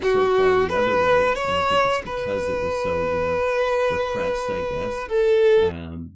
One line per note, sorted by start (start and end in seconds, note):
0.02 0.69 F#4
0.69 1.35 B4
1.35 2.02 C#5
2.06 5.08 B4
5.08 5.72 A4